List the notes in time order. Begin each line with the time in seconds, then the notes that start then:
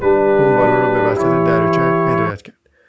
0.00 G3 D4 G4 B4
0.59 F#3
1.14 E3 E4 C#5